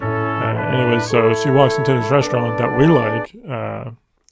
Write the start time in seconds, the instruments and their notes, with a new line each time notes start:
0.00 tuba A2, trombone C#4, horn E4, trumpet A4
0.55 trombone D4, trumpet B4
1.06 tuba A3, horn A4, trumpet C#5
1.12 trombone E4
2.18 tuba B3, trombone D4, trumpet D5
2.74 horn G#4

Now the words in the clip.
Uh, anyway, so she walks into this restaurant that we like, uh,